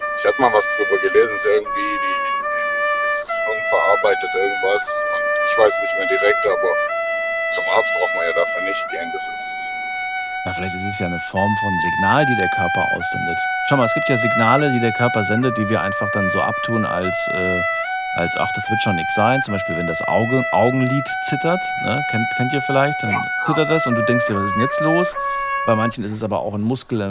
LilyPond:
\new Staff \with { instrumentName = "trumpet" } { \time 4/4 \tempo 4 = 74 d''2 cis''4 d''4 | e''4 fis''4 d''4 e''4 | d''8 e''2~ e''8 fis''4~ | fis''2 a''4 g''4 |
fis''4 e''4 fis''4 d''4~ | d''4 e''4 fis''4 g''4 | e''2 fis''2~ | fis''4 e''8 d''8 cis''8 d''8 cis''4 | }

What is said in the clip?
Ich hatte mal was drüber gelesen, es ist irgendwie, die, ist unverarbeitet irgendwas und ich weiß nicht mehr direkt, aber zum Arzt braucht man ja dafür nicht gehen. Das ist. Na, vielleicht ist es ja eine Form von Signal, die der Körper aussendet. Schau mal, es gibt ja Signale, die der Körper sendet, die wir einfach dann so abtun als, äh, als ach, das wird schon nichts sein. Zum Beispiel, wenn das Auge, Augenlid zittert, ne? kennt, kennt ihr vielleicht, dann zittert das und du denkst dir, was ist denn jetzt los? Bei manchen ist es aber auch ein Muskel